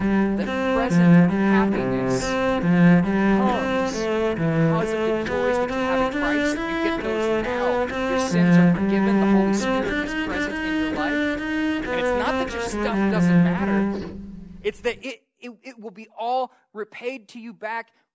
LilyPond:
\new Staff \with { instrumentName = "cello" } { \time 4/4 \tempo 4 = 137 g4 c'4 f4 g4 | c4 c'4 f4 g4 | c'4 a4 e4 a4 | b4 c'4 d'4 e'4 |
a4 b4 c'4 f4 | g2 c'8 d'8 dis'8 d'8 | dis'4 d'4 dis'4 b4 | c'8 ais8 gis8 g8 f4 g4 | }